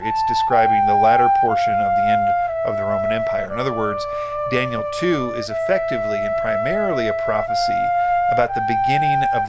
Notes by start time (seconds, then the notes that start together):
0.00 A5
0.48 G5
1.48 F5
2.47 E5
3.48 D5
5.47 E5
7.47 F5
8.48 G5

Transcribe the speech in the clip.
it's describing the latter portion of the end of the Roman Empire. In other words, Daniel 2 is effectively and primarily a prophecy about the beginning of